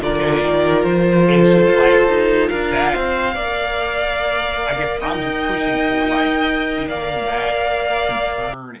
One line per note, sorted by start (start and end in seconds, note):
0.00 0.43 D3
0.00 3.33 F4
0.00 1.26 A#4
0.00 0.83 D5
0.43 0.84 D#3
0.83 1.67 F3
0.83 2.48 C5
1.26 2.49 A4
1.67 2.07 F4
2.07 2.49 D#4
2.48 2.93 D4
2.48 2.91 A#4
2.48 4.98 F5
2.92 3.35 C4
2.92 3.34 C5
3.34 5.02 A#3
3.34 8.54 A#4
3.34 4.99 D5
4.99 6.86 D#4
4.99 6.87 D#5
4.99 6.87 G5
6.86 8.53 A#3
6.86 8.54 D5
6.86 8.54 F5